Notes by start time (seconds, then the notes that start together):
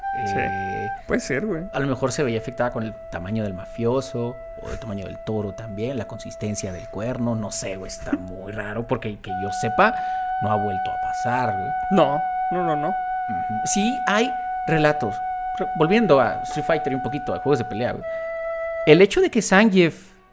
0.00 G5
0.97 E5
9.25 F#5
18.00 E5